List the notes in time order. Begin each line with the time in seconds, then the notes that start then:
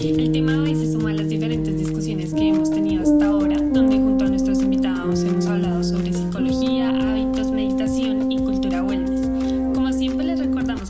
0.00 D#3
2.32 D#4
3.02 D4
3.70 C4
5.02 F3
6.37 C4